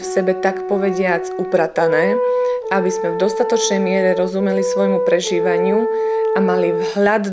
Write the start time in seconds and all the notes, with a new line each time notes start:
0.00 F#4
1.74 B4
2.61 A4
4.36 B4
5.23 A4